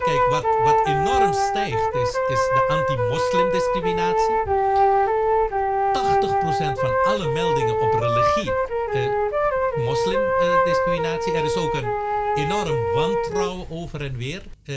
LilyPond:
\new Staff \with { instrumentName = "flute" } { \time 4/4 \tempo 4 = 142 b'4 a'4 g'2 | a'8 b'8 c''2 b'4~ | b'4 a'4. g'4. | a'4 g'2. |
c''4 ais'4 a'4 d''4 | c''8 ais'8 gis'4 d''8 c''8 ais'4 | c''2 ais'2 | gis'2 ais'4. gis'8 | }